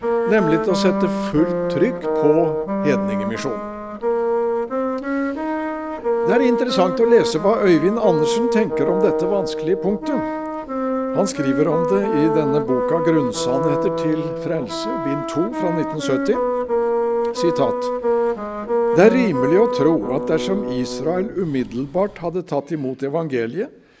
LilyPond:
\new Staff \with { instrumentName = "bassoon" } { \time 4/4 \tempo 4 = 90 ais8 a8 g4 f4 dis4 | g4 gis4 ais4 c'8 cis'8 | dis'4 ais4 c'8 ais8 gis4 | ais4 dis2 dis'4 |
c'4 cis'8 b8 a4 b4 | e2 e'4~ e'16 dis'8. | cis'8 b8 ais4 b4 ais8 gis8 | ais8 fis8 b4 b,2 | }